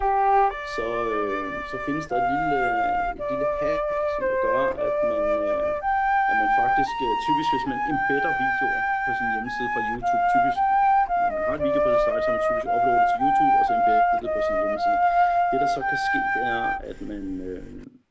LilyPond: \new Staff \with { instrumentName = "flute" } { \time 4/4 \tempo 4 = 114 g'4 d''2. | f''2 d''2 | c''4 d''2 g''4~ | g''4 ais''4. gis''8 g''4~ |
g''2 gis''4 f''4 | g''4 f''8 dis''8 d''4 dis''4 | f''4 g''4 f''4 dis''4 | f''2 g''2 | }